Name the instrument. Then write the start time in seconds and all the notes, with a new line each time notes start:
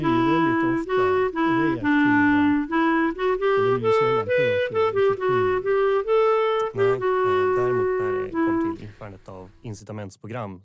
clarinet
0.00 E4
0.86 F#4
1.32 E4
1.81 D4
2.68 E4
3.15 F#4
3.38 G4
3.80 A4
4.26 B4
4.72 A4
4.93 G4
5.17 F#4
5.61 G4
6.04 A4
6.75 G4
6.97 F#4
8.30 E4